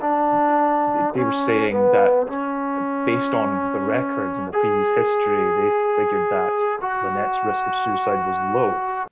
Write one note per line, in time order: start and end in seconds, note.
0.00 1.13 D4
1.14 1.70 C#4
1.70 2.26 B3
2.26 4.52 C#4
4.52 6.79 G#4
6.81 9.07 F#4